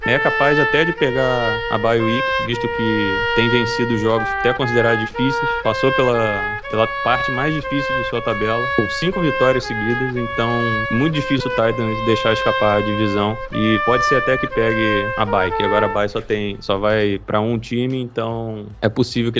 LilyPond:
\new Staff \with { instrumentName = "oboe" } { \time 4/4 \tempo 4 = 120 a'2 ais'2 | c''4 ais'2.~ | ais'16 g'4 gis'4 ais'4 c''8.~ | c''16 gis'4 cis''2 c''8.~ |
c''16 cis''2 c''4 gis'8.~ | gis'16 cis''2 c''8 b'8 c''8.~ | c''2. d''4~ | d''4 c''4. ais'8 a'4 | }